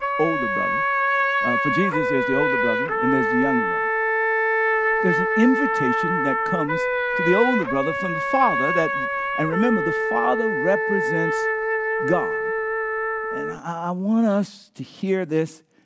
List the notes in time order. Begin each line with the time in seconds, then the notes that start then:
0.00 C#5
1.92 B4
2.89 A4
6.68 B4
7.66 C#5
9.52 A4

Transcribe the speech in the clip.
older brother. Uh, for Jesus, there's the older brother and there's the younger brother. There's an invitation that comes to the older brother from the father that and remember the father represents god. And i, I want us to hear this